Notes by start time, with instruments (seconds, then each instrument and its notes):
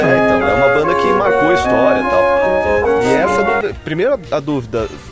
0.00 tuba C4, trombone G#4, horn D#5, trumpet G#5
0.40 tuba C#4, horn C#5, trumpet F5
0.82 trombone F4, horn G#4, trumpet C#5
1.03 tuba B3
1.22 tuba A#3, trombone F#4, horn C#5, trumpet F#5
1.61 tuba C4, horn D#5, trumpet G#5
2.01 tuba C#4, trombone F4, horn C#5
2.40 tuba F#3, trombone D#4
2.63 tuba G#3, horn C5
2.82 tuba A#3, trombone C#4, horn A#4, trumpet F#5
3.04 tuba C4, trombone D#4
3.22 tuba C#4, trombone F4, horn G#4, trumpet F5
3.44 trombone F#4, horn A#4